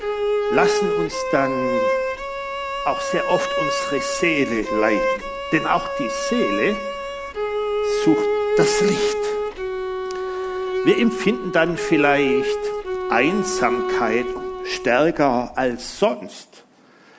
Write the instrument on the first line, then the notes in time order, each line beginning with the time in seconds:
violin
0.00 G#4
1.10 C5
2.17 C#5
4.64 C5
5.20 C#5
7.33 G#4
9.57 F#4
11.75 G#4
12.84 F#4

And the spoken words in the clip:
lassen uns dann auch sehr oft unsere Seele leiden. Denn auch die Seele sucht das Licht. Wir empfinden dann vielleicht Einsamkeit stärker als sonst.